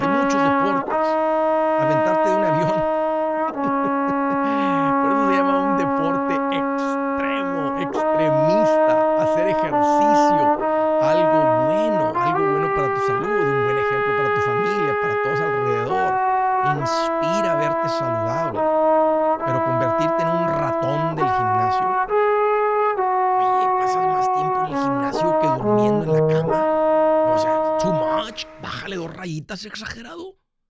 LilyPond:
\new Staff \with { instrumentName = "trombone" } { \time 4/4 \tempo 4 = 68 cis'4 dis'2. | cis'1~ | cis'4 dis'2 d'4 | dis'4.~ dis'16 f'16 g'4 gis'4~ |
gis'2 fis'4 e'4~ | e'4 dis'4 e'2 | fis'4 gis'4 fis'2 | cis'8 dis'8 gis8 dis8 dis'2 | }